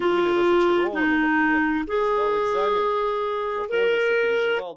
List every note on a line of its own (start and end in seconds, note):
0.00 0.91 F4
0.92 1.84 D#4
1.87 3.69 G#4
3.69 4.61 A#4